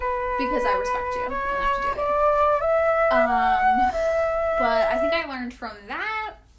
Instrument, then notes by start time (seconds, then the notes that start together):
flute
0.00 B4
1.29 C#5
1.96 D5
2.61 E5
3.26 F#5
3.91 E5